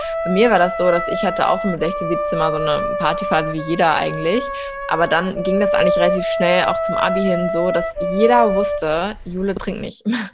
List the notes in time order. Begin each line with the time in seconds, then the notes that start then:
0.00 E5
1.78 D5
3.55 C#5
5.34 D5
6.16 E5
7.95 D5